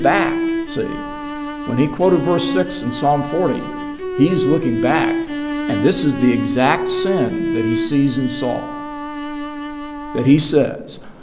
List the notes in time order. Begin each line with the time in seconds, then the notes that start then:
0.00 E4
0.66 D4
2.01 C#4
2.66 D4
3.98 F#4
4.61 E4
5.27 D4
5.91 C#4
6.62 F#4
7.29 E4
7.90 D4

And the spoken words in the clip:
back, see. When he quoted verse 6 in Psalm 40, he's looking back. And this is the exact sin that he sees in Saul. That he says,